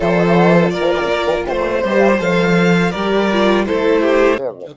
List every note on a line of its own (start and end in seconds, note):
0.00 0.73 F3
0.00 1.82 F4
0.00 0.71 A4
0.00 0.70 C5
0.70 1.46 A#3
0.70 1.45 A#4
0.70 1.43 D5
1.47 1.84 A3
1.47 2.90 C5
1.47 2.20 C5
1.83 2.20 G3
1.83 2.19 G4
2.19 2.93 F3
2.19 2.92 A4
2.19 2.91 F5
2.90 3.68 G3
2.90 3.31 G4
2.90 3.64 A#4
2.90 3.64 D5
3.31 3.66 F4
3.66 4.38 A3
3.66 4.38 E4
3.66 4.01 A4
3.66 4.38 C5
4.01 4.38 G4